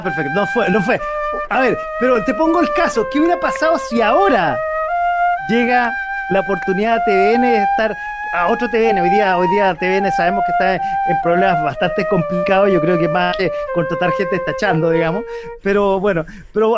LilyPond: \new Staff \with { instrumentName = "flute" } { \time 4/4 \tempo 4 = 123 g''2 d''4 dis''4~ | dis''4 d''4 c''2 | d''4 dis''4 f''4 g''4~ | g''2 f''4 g''4 |
gis''2 g''4 ais''4 | gis''8 g''8 f''4 g''4 f''4 | dis''4 d''2 dis''8 d''8 | c''2 ais'2 | }